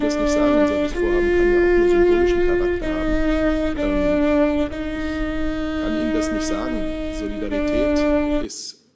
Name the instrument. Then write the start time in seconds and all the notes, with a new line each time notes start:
viola
0.00 D4
0.94 F4
2.81 D#4
3.76 D4
4.70 D#4
7.49 D4